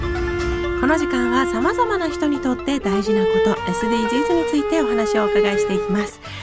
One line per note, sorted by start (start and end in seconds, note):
0.01 2.80 F4
2.80 3.05 G4
3.05 3.56 A4
3.56 4.56 A#4
4.56 6.09 G#4